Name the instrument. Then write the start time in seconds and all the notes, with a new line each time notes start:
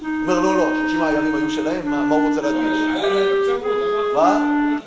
clarinet
0.00 D#4
1.82 D4
2.39 D#4
3.00 G4
3.61 G#4
4.19 D4